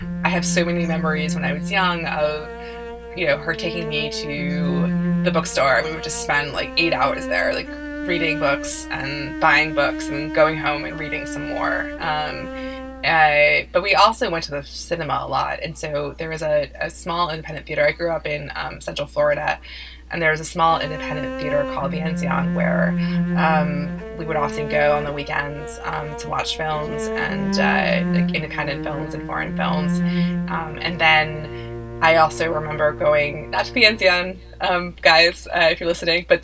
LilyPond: \new Staff \with { instrumentName = "cello" } { \time 4/4 \tempo 4 = 55 f2 ais4 a4 | f4 ais4 c'4 d'4 | dis'2 d'4 c'4 | ais1~ |
ais2. c'4 | f2 a4 ais4~ | ais8 a8 g8 f8 dis4 f4 | ais,1 | }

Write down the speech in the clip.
I have so many memories when I was young of, you know, her taking me to the bookstore. We would just spend like eight hours there, like reading books and buying books and going home and reading some more. Um, uh, but we also went to the cinema a lot. And so there was a, a small independent theater. I grew up in um, Central Florida, and there was a small independent theater called the Enzian where um, we would often go on the weekends um, to watch films and uh, like independent films and foreign films. Um, and then I also remember going, not to the Enzian, um, guys, uh, if you're listening, but